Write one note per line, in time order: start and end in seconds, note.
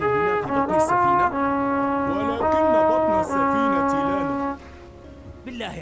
0.00 0.43 G#4
0.46 0.68 C#4
0.68 0.88 D#4
0.88 1.31 F4
1.31 2.40 C#4
2.41 3.28 D#4
3.28 4.58 C#4